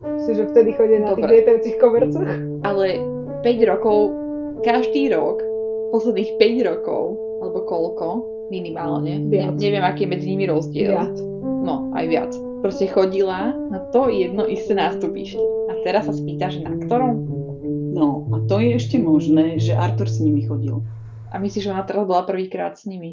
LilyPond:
\new Staff \with { instrumentName = "tuba" } { \time 4/4 \tempo 4 = 92 d'4 cis'4 a4 d4 | cis'8 b8 cis'8 a8 d'4 a4~ | a1~ | a4. d2~ d8~ |
d8 g4 c'4 b4 cis'8~ | cis'8 d'8 cis'8 b8 a8 g4 a8~ | a8 d4 e8 d8 cis8 d4 | a,4 e4 a,2 | }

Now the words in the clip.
Si, že vtedy chodí na tých Dobre. lietajúcich kovercoch? Ale 5 rokov, každý rok, posledných 5 rokov, alebo koľko, minimálne, ne, neviem, aký je medzi nimi rozdiel. Viac. No, aj viac. Proste chodila na to jedno isté nástupište. A teraz sa spýta, že na ktorom? No a to je ešte možné, že Arthur s nimi chodil. A myslíš, že ona teraz bola prvýkrát s nimi?